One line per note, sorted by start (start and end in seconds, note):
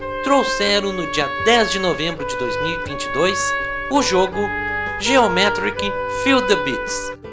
0.00 0.71 C5
0.73 2.16 C#5
2.18 2.88 B4
2.88 3.94 C#5
3.94 4.30 B4
4.32 5.03 G#4
5.05 5.75 A#4
5.75 7.16 B4